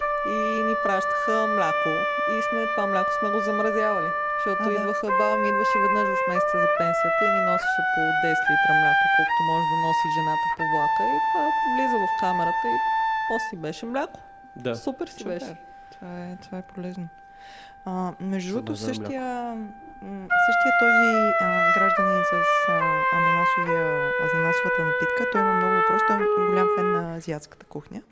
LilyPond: \new Staff \with { instrumentName = "trumpet" } { \time 4/4 \tempo 4 = 71 d''1~ | d''2 c''4. d''8 | e''4 fis''4 g''4 ais''4~ | ais''8 a''2.~ a''8 |
g''1~ | g''1 | f''4 e''4 d''4 c''4 | b'2 a'4 gis'4 | }